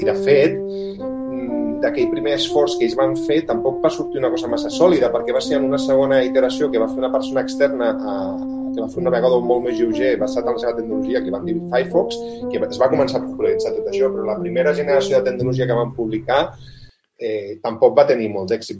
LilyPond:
\new Staff \with { instrumentName = "tuba" } { \time 4/4 \tempo 4 = 121 g2 c'4 d'4 | e'4 f'4 e'4 f'4~ | f'8 e'8 d'8 c'8 ais4 c'4~ | c'1~ |
c'2 f4 f'8 e'8 | d'8 c'8 ais4 c'4 f4 | ais4 b4 c'4 a4 | g4 f4 g4 c4 | }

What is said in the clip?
I, de fet, d'aquell primer esforç que ells van fer tampoc va sortir una cosa massa sòlida, perquè va ser en una segona iteració que va fer una persona externa a, que va fer un navegador molt més lleuger basat en la seva tecnologia, que li van dir Firefox, que es va començar a popularitzar tot això, però la primera generació de tecnologia que van publicar eh, tampoc va tenir molt d'èxit.